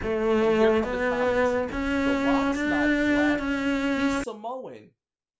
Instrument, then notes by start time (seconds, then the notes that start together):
cello
0.02 A3
0.83 B3
1.71 C#4
2.55 D4
3.38 C#4